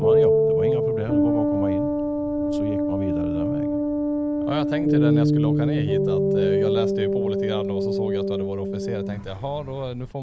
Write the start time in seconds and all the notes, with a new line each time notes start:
0.00 A3
1.08 D4
4.82 D3
5.87 G3